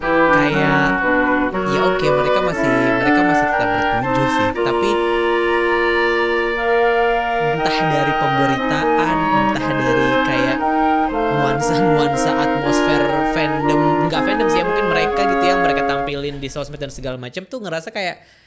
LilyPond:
<<
  \new Staff \with { instrumentName = "flute" } { \time 4/4 \tempo 4 = 119 b'4 ais'4 b'4 cis''4 | d''4 e''4 fis''4 g''4 | a''4 ais''2.~ | ais''4 f''2 g''4~ |
g''4 gis''4 ais''4 gis''4~ | gis''4 g''4 f''2~ | f''4 gis''4 g''8 gis''8 ais''4 | gis''4. fis''8 f''2 | }
  \new Staff \with { instrumentName = "oboe" } { \time 4/4 g'4 fis'2 ais'4 | b'4 a'2 ais'4 | c''4 d''2.~ | d''2. dis''4~ |
dis''2 cis''4 c''4~ | c''4 ais'4 c''4 ais'4~ | ais'1 | gis'8 dis''8 c''4 cis''2 | }
  \new Staff \with { instrumentName = "clarinet" } { \time 4/4 e'8 d'8 cis'4 d'4 fis'4~ | fis'4 e'4 d'2 | dis'4 f'2.~ | f'4 ais'2.~ |
ais'4 dis'2.~ | dis'2. d'4 | dis'4 f'4 dis'4 f'4 | dis'4 gis'2. | }
  \new Staff \with { instrumentName = "bassoon" } { \time 4/4 e4 fis4 b,4 fis4 | b4 cis'4 d'2 | c'4 ais2.~ | ais2. dis'4~ |
dis'8 cis'8 c'8 ais8 gis8 g8 gis8 ais8 | c'8 cis'8 dis'4 a4 ais4 | c'4 d'4 dis'4 d'4 | c'8 ais8 gis4 cis'2 | }
>>